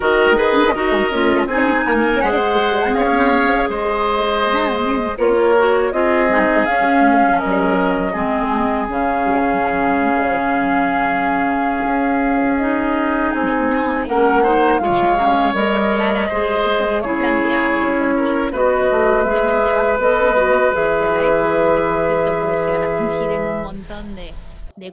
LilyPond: <<
  \new Staff \with { instrumentName = "flute" } { \time 4/4 \tempo 4 = 81 dis''2 gis''4 fis''4 | f''4 dis''2 cis''4 | dis''4 f''4 dis''2 | f''1~ |
f''4 dis''4 gis''4 fis''4 | f''4 dis''2 cis''4~ | cis''4 dis''4 e''4 dis''4 | e''1 | }
  \new Staff \with { instrumentName = "oboe" } { \time 4/4 ais'8 b'8 ais'4 gis'8 ais'8 c''4 | cis''4 c''2 ais'4 | gis'2 ais'4 gis'4~ | gis'1~ |
gis'2. ais'8 c''8 | cis''2 c''4 gis'4~ | gis'8 ais'8 b'2.~ | b'1 | }
  \new Staff \with { instrumentName = "clarinet" } { \time 4/4 fis'8 gis'8 fis'8 f'8 dis'4 gis'4~ | gis'2. f'8 fis'8 | f'8 dis'8 cis'2 c'4 | cis'1~ |
cis'4 dis'2 cis'8 dis'8 | f'8 cis'8 ais'4 gis'4 e'4~ | e'4 fis'4 gis'4 a'8 fis'8 | gis'1 | }
  \new Staff \with { instrumentName = "bassoon" } { \time 4/4 dis4 dis'8 cis'8 c'8 ais8 gis4 | cis'4 gis2 ais4 | c'4 cis'4 fis4 gis4 | cis1 |
cis'2 c'4 ais4 | gis4 g4 gis4 cis4 | cis'4 b8 a8 gis4 b4 | e1 | }
>>